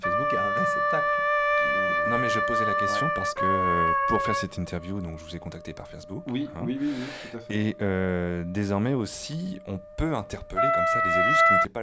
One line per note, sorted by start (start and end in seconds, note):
0.03 3.36 D5
3.36 4.46 C#5
4.46 10.56 D5
10.56 11.65 E5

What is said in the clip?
Facebook est un réceptacle. D'un- Non, mais je posais la question Ouais. parce que euh, pour faire cette interview, donc je vous ai contacté par Facebook. Oui, hein. oui, oui, oui, tout à fait. Et euh, désormais aussi, on peut interpeller comme ça les élus, ce qui n'était pas